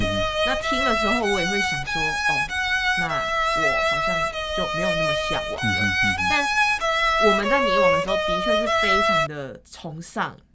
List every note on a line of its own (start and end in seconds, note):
0.00 0.62 D#5
0.62 1.22 E5
1.22 1.84 F#5
1.86 2.48 G#5
2.48 3.08 F#5
3.08 4.32 E5
4.32 5.56 D#5
5.58 6.17 F#5
6.17 6.79 G#5
6.80 7.42 E5
7.43 8.04 C#5
8.07 8.66 D#5
8.66 9.27 E5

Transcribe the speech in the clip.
嗯，那听了之后，我也会想说，哦，那我好像就没有那么向往了。但我们在迷惘的时候，的确是非常的崇尚